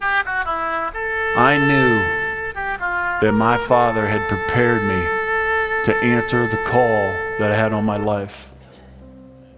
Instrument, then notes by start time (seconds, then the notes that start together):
oboe
0.00 G4
0.25 F#4
0.44 E4
0.93 A4
2.54 G4
2.79 F4
3.24 A#4
3.68 A4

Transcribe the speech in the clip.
I knew that my Father had prepared me to answer the call that I had on my life.